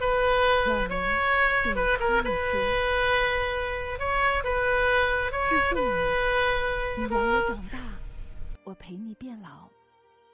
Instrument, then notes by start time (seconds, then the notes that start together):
oboe
0.00 B4
0.89 C#5
1.75 B4
1.99 A#4
2.24 B4
3.99 C#5
4.44 B4
5.31 C#5
5.75 B4
7.10 A#4